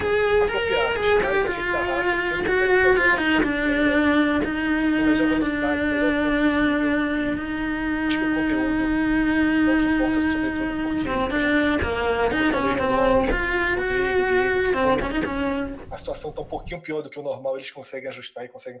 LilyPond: \new Staff \with { instrumentName = "cello" } { \time 4/4 \tempo 4 = 122 gis'4 ais'4 gis'8 g'8 f'4~ | f'4 fis'4 f'8 dis'8 d'4~ | d'4 dis'2 d'4~ | d'2. dis'4~ |
dis'1~ | dis'2~ dis'8 c'8 d'4 | ais4 dis'8 cis'8 c'4 f'4 | fis'2 c'8 cis'16 dis'16 cis'4 | }